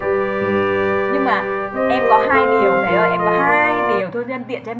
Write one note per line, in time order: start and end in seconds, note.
0.00 1.72 G3
0.00 2.28 G4
0.00 1.72 B4
0.00 1.73 D5
1.72 2.00 C4
1.72 2.87 C5
1.72 2.31 D#5
2.00 2.29 A#3
2.30 2.58 A3
2.30 2.86 C4
2.30 3.18 F5
2.58 2.87 G3
2.86 3.45 F3
2.86 4.01 F4
2.86 3.16 A#4
3.18 3.47 A4
3.18 3.46 D#5
3.45 4.02 A#3
3.45 4.02 A#4
3.45 4.02 D5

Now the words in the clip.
Ừ. nhưng mà em có hai điều thầy ơi em có hai điều thôi nhân tiện cho em